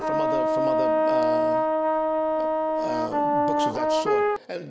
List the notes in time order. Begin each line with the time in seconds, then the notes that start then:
0.00 D#4
3.11 D4
3.76 D#4
4.05 G#4